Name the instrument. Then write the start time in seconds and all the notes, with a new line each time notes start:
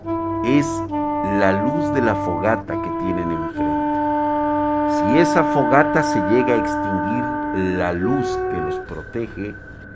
saxophone
0.00 E4
0.86 D4
2.64 E4
3.51 D4
7.97 F#4